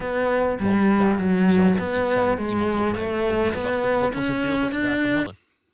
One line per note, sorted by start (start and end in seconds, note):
0.00 0.58 B3
0.59 1.18 G3
1.18 1.77 F#3
1.79 2.37 B3
2.37 2.94 G#3
2.94 3.53 A3
3.53 4.12 B3
4.13 4.71 C#4
4.71 5.26 D4